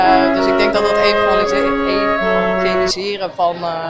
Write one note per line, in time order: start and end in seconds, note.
0.00 0.73 C#4
0.00 0.33 E4
0.00 0.37 G#4
0.00 0.73 E5
0.33 0.70 F#4
0.33 0.73 A#4
0.71 1.46 G#3
0.71 2.17 G#4
0.71 1.46 C5
0.71 1.44 D#5
1.44 2.19 C#4
1.44 1.80 C#5
1.44 2.91 C#5
1.85 2.17 D#5
2.17 2.91 F#3
2.17 2.56 A4
2.17 2.90 E5
2.56 2.91 F#4